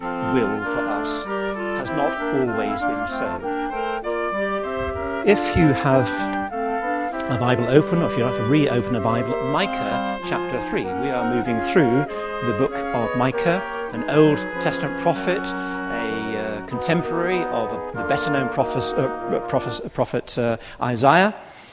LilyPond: <<
  \new Staff \with { instrumentName = "flute" } { \time 4/4 \tempo 4 = 97 a'4 d''2 e''4 | f''4 g''16 a''16 g''4 d''4 e''8~ | e''8 f''4 g''4 f''4 e''8~ | e''8 d''2 e''4 f''8~ |
f''8 gis''4 fis''4 f''4 dis''8~ | dis''8 f''8 dis''8 cis''4 b'4.~ | b'8 ais'2~ ais'8 fis'4~ | fis'8 gis'8 ais'4 fis'4 f'4 | }
  \new Staff \with { instrumentName = "oboe" } { \time 4/4 f'2 ais'8 a'8 g'4 | f'16 e'16 f'4 ais'8 c''8 d''4 c''8 | ais'8 a'4 g'4 a'4 g'8 | a'8 b'2 c''4.~ |
c''4. ais'4 gis'8 ais'8 c''8~ | c''8 cis''4 g'4 gis'4.~ | gis'8 fis'2~ fis'8 dis'4~ | dis'4 f'4 dis'4. d'8 | }
  \new Staff \with { instrumentName = "clarinet" } { \time 4/4 c'4 d'4 g'8 f'8 e'8 d'8 | c'8 ais8 a8 d'8 ais'8 f'8 g'4~ | g'8 f'8 e'8 d'4 c'8 d'8 e'8 | f'8 g'2. c'8~ |
c'8 f'8 dis'8 cis'8 dis'8 f'8 fis'8 gis'8~ | gis'4. ais'4 dis'4 cis'8~ | cis'2. b4~ | b4 ais2. | }
  \new Staff \with { instrumentName = "bassoon" } { \time 4/4 f4 ais8 a8 g4 c'8 ais8 | a8 d'8 c'8 ais8 a8 ais8 g8 c'8 | cis'8 d'8 c'8 b8 g8 a8 b8 c'8~ | c'8 g2 c'8 ais8 gis8 |
g8 f4 ais8 c'8 cis'4 gis8~ | gis8 cis'8 b8 ais4 gis8 fis8 f8~ | f8 fis4. fis,4 b8 ais8 | b4 d4 dis4 ais,4 | }
>>